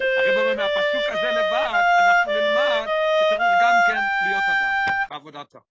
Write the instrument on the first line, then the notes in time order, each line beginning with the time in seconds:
clarinet
0.00 C5
0.57 D5
1.12 D#5
1.72 F5
2.26 D5
2.85 D#5
3.38 F5
3.93 G5